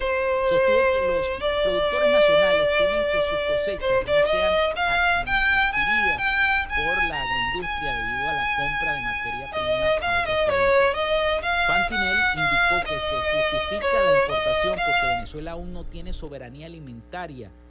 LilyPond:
\new Staff \with { instrumentName = "violin" } { \time 4/4 \tempo 4 = 126 c''2. d''4~ | d''1 | c''8 d''8 dis''4 f''4 g''4 | gis''4 g''4 gis''4 ais''4 |
gis''1 | dis''4 f''8 dis''8 cis''4 dis''4 | f''4 fis''4 f''4 dis''4~ | dis''4 cis''4 dis''4 f''4 | }